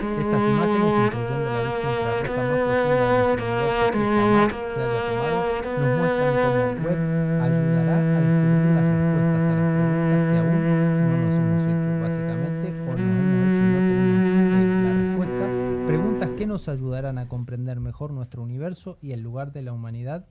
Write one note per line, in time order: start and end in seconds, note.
0.00 1.12 G#3
1.12 2.25 A#3
2.26 3.38 B3
3.38 3.93 A#3
3.93 4.49 G#3
4.50 5.63 A#3
5.63 6.76 B3
6.77 12.96 E3
12.96 15.23 F#3
15.24 16.37 B2